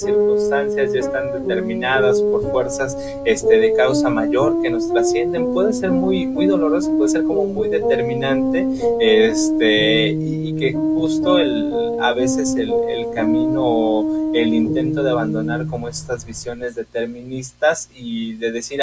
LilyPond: \new Staff \with { instrumentName = "tuba" } { \time 4/4 \tempo 4 = 123 gis2 cis'4 fis4 | gis4 cis'2 a4 | d'4 e'4 f'4 b4 | c'4 d'4 dis'4 g8 gis8 |
ais4 c'4 ais4 dis'4 | dis2 dis'4 d'4 | ais4 c'4 ais4 dis'4~ | dis'2 dis2 | }